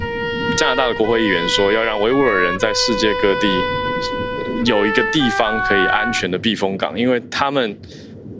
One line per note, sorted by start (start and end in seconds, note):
0.00 1.02 A#4
1.02 2.05 B4
2.09 2.59 C#5
2.59 4.66 B4
4.66 5.17 A4
5.18 5.43 G4
5.43 6.21 F#4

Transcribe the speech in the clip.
加拿大的国会议员说要让维吾尔人在世界各地有一个地方可以安全的避风港，因为他们，